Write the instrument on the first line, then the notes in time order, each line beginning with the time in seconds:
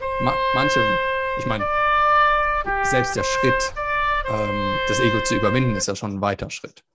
oboe
0.00 C5
1.58 D5
2.64 G4
3.16 C5
3.76 D5
4.24 C5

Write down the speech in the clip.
ma, manche, ich meine, selbst der Schritt, ähm, das Ego zu überwinden, ist ja schon ein weiter Schritt.